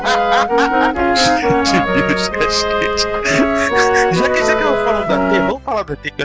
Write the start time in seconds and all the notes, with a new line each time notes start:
0.00 G#3 G#4 B4 F5
0.46 A#3 C#4 A#4 F#5
0.70 C4 D#4
0.93 C#4 F4 G#4 F5
1.14 C4 D#4
1.39 A#3 C#4 C#5 F#5
1.64 G#3 F5
1.85 F#3 A#4 D#5
2.30 G#3 G#4 C5
3.23 C#4 C#5 E5
3.68 A#3 F#4 F#5
4.13 B3 B4 D#5
4.39 A3
4.57 G#4 E5
4.63 G#3
5.06 F#3 C#4 A#4